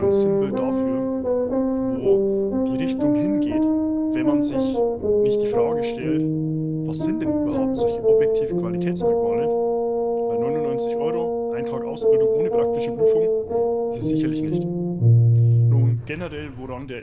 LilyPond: \new Staff \with { instrumentName = "tuba" } { \time 4/4 \tempo 4 = 120 g4 c'4. b8 c'4 | g4 c'4 d'4 dis'4~ | dis'8 d'8 c'8 ais8 gis4 ais4 | dis2 dis'8 d'8 c'8 ais8 |
a4 f4 ais2~ | ais1 | a4 ais4 a4 ais4 | dis4 f4 ais,2 | }